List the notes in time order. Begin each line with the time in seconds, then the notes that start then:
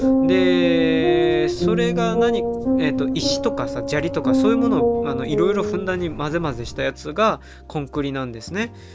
0.00 C4
1.02 F4
1.60 F3
2.13 A#3
2.64 C4
3.21 C#4
4.23 C4
4.77 A#3
5.30 G#3